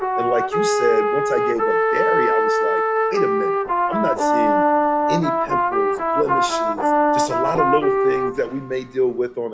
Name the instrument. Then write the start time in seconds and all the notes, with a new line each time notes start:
trombone
0.00 F#4
0.51 G#4
1.58 A4
3.14 G4
3.68 F4
3.91 E4
4.18 D4
5.22 E4
5.48 F4
5.71 G4
5.98 E4
6.28 F4
6.50 E4
6.81 D4
7.29 E4
7.57 F4
7.81 G4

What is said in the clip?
And like you said, once I gave up dairy, I was like, wait a minute, I'm not seeing any pimples, blemishes, just a lot of little things that we may deal with on